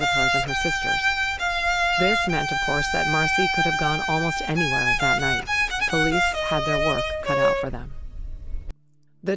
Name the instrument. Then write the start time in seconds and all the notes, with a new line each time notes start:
violin
0.00 F5
0.48 G5
1.39 F5
2.28 G5
4.55 G#5
4.99 F5
5.19 F#5
5.46 G#5
5.70 F#5
5.80 G#5
5.89 F#5
6.11 F5
6.33 D#5
7.24 C#5